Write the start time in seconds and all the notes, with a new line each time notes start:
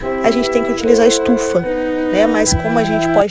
0.00 C4 E4 G4 E5
0.39 B3
0.79 A3 C5 F#5
1.61 B3 D#4 B4
2.45 E3 E4 G5
2.86 E5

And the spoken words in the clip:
A gente tem que utilizar estufa. Né? Mas como a gente pode